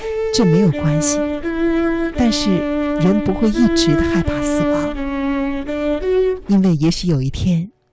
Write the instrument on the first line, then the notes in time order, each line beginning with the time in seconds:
viola
0.00 A4
0.71 D4
1.42 E4
2.13 D4
3.54 E4
4.24 D4
4.95 C#4
5.66 D4
6.01 F#4